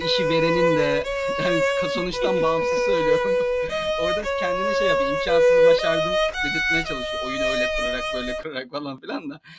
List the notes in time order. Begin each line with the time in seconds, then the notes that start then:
0.00 B4
1.04 C#5
2.12 B4
3.69 D#5
4.23 C#5
5.27 B4
5.78 D#5
6.33 F#5
6.84 D#5